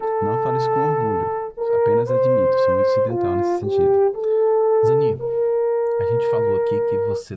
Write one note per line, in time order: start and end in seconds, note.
0.00 1.54 A4
1.57 2.06 A#4
2.06 3.08 C5
3.08 3.60 F4
3.62 4.13 G4
4.14 5.17 A4
5.19 7.26 A#4